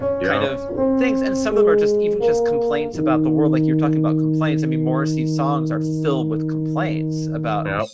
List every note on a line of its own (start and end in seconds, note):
0.00 0.73 C#4
0.76 1.49 C4
1.49 2.20 G#3
2.20 2.94 A#3
2.94 7.75 D#3